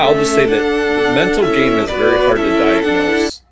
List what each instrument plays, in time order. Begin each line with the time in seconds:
0.00 cello A3, viola C#4, violin A4 E5
0.47 cello D4, viola D4, violin F#5
1.40 cello C#4, viola E4, violin E5
1.87 cello B3, viola F#4, violin B4 D5
2.35 cello C#4, viola E4, violin A4 E5
2.81 cello D4, viola D4, violin F#5
3.07 viola E4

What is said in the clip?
I'll just say that the mental game is very hard to diagnose